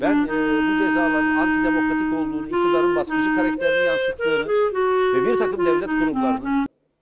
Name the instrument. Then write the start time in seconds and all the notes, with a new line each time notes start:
clarinet
0.00 D4
0.26 D#4
2.49 F4
3.06 D#4
3.58 C5
4.18 A#4
4.45 G#4
4.71 F#4
5.55 F4
5.83 D#4
6.10 C4
6.41 C#4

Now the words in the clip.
Ben e, bu cezaların antidemokratik olduğunu, iktidarın baskıcı karakterini yansıttığını ve bir takım devlet kurumlarının